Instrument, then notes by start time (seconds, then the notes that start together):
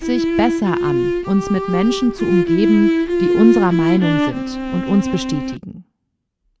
viola
0.02 E4
0.62 F4
1.23 G4
2.19 F4
2.46 E4
3.07 F4
3.70 E4
4.00 D4
4.31 C4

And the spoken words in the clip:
sich besser an, uns mit Menschen zu umgeben, die unserer Meinung sind und uns bestätigen.